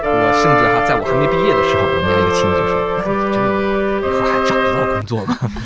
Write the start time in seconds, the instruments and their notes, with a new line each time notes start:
0.00 bassoon D3, clarinet A4, oboe D5, flute F5
0.99 bassoon E3, clarinet G4, oboe C5, flute E5
2.01 bassoon F3, clarinet A4, flute D5
3.03 bassoon G3, clarinet G4, oboe B4
4.01 bassoon C4, oboe C5, flute D#5